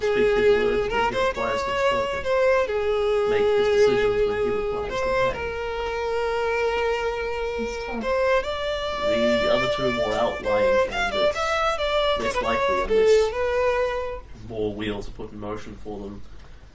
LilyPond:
\new Staff \with { instrumentName = "violin" } { \time 4/4 \tempo 4 = 135 gis'2 ais'8 c''8 cis''4~ | cis''4 c''4 gis'2~ | gis'2. c''4 | ais'1~ |
ais'2 c''4 d''4~ | d''2.~ d''8 c''8~ | c''8 f''8 d''8 e''4 d''4 cis''16 b'16 | cis''4 a'4 b'2 | }